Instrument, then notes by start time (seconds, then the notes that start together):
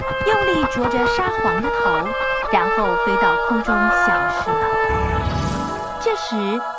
oboe
0.00 C5
0.81 A#4
1.24 A4
1.62 A#4
2.05 C5
2.47 A4
2.82 A#4
3.65 F4
4.45 A4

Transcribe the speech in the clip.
用力啄着沙皇的头，然后飞到空中消失了。这时。